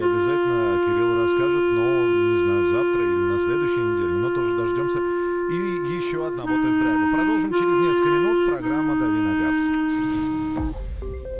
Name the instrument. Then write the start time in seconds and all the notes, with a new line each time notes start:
clarinet
0.00 F4
6.43 D#4
7.49 F4
8.59 D#4